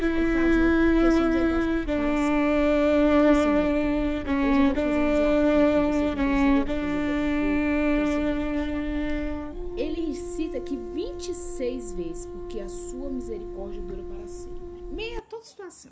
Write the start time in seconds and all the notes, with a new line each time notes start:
0.00 E4
1.86 D4
4.26 C#4
4.74 D4
6.16 C#4
6.67 D4
9.52 F4